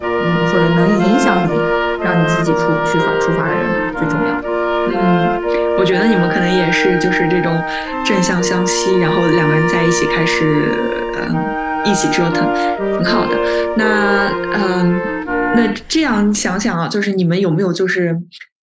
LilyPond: <<
  \new Staff \with { instrumentName = "flute" } { \time 4/4 \tempo 4 = 122 d''4. dis''8 f''4 d''4 | dis''4 d''4 c''2 | ais'4 d''4 f''4 d''4 | g''1 |
a''4 ais''2.~ | ais''2. g''4~ | g''4 f''4 dis''4 d''4 | c''2. ais'4 | }
  \new Staff \with { instrumentName = "oboe" } { \time 4/4 ais'2 c''4 ais'4 | c''4 ais'2 a'4 | f'4 ais'4 c''4 ais'4~ | ais'1 |
c''4 d''2.~ | d''2. ais'4~ | ais'2~ ais'8 c''4 ais'8~ | ais'2 a'4 f'4 | }
  \new Staff \with { instrumentName = "clarinet" } { \time 4/4 f'1~ | f'2 g'4 f'8 dis'8 | d'4 f'2. | dis'1~ |
dis'4 f'2.~ | f'2. dis'4~ | dis'4 f'4 g'8 f'4. | g'4 f'4. dis'8 d'4 | }
  \new Staff \with { instrumentName = "bassoon" } { \time 4/4 ais,4 ais4 a4 ais4 | a4 ais4 dis4 f4 | ais,4 ais4 a4 ais4 | dis2. dis'4 |
c'4 ais2.~ | ais2. dis4 | dis'4 d'4 g8 a8 ais4 | dis4 f2 ais,4 | }
>>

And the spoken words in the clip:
嗯，或者能影响你，让你自己触去发触发的人最重要。嗯，我觉得你们可能也是，就是这种正向相吸，然后两个人在一起开始，嗯，一起折腾，挺好的。那，嗯，那这样想想啊，就是你们有没有就是。